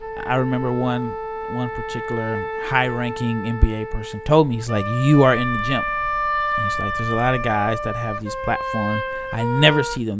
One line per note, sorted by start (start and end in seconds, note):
0.00 4.67 A4
4.67 8.20 D5
8.25 9.37 C5
9.37 9.96 A#4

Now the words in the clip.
I remember one one particular high ranking NBA person told me, he's like, You are in the gym. And he's like, There's a lot of guys that have these platforms. I never see them.